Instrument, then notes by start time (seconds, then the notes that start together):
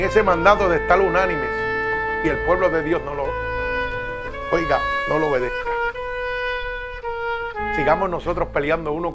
oboe
0.00 C5
0.25 A#4
0.53 A4
3.22 B4
4.32 C#5
5.39 B4
5.64 A#4
5.94 B4
7.02 A#4
7.54 G#4